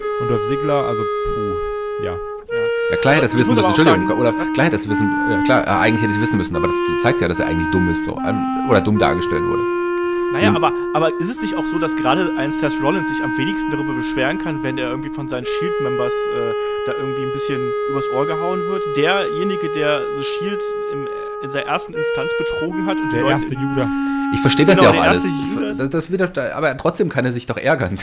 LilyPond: \new Staff \with { instrumentName = "clarinet" } { \time 4/4 \tempo 4 = 74 gis'2. ais'4 | dis'2 d'4 dis'4 | f'4 dis'4 c'4 f'4~ | f'2 dis'2~ |
dis'2. gis'4~ | gis'1~ | gis'2. ais'4 | dis'4 cis'2. | }